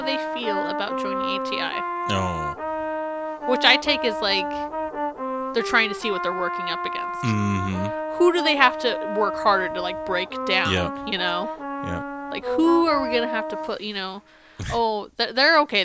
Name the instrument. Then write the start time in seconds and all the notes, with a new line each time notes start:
trombone
0.00 D#4
0.42 D4
0.86 C4
1.71 F4
2.58 D#4
3.41 D4
3.86 D#4
4.28 D4
4.71 D#4
4.93 D4
5.17 C4
5.58 G4
6.01 F4
7.74 D#4
8.35 D4
8.59 D#4
10.29 C4
10.72 C#4
11.18 D#4
11.58 C#4
12.41 B3
12.64 C#4
12.86 D#4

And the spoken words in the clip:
they feel about joining ATI, Oh. which I take as like they're trying to see what they're working up against. Mhm. Who do they have to work harder to like break down? Yep. You know, Yep. like who are we gonna have to put? You know, oh, they're, they're okay.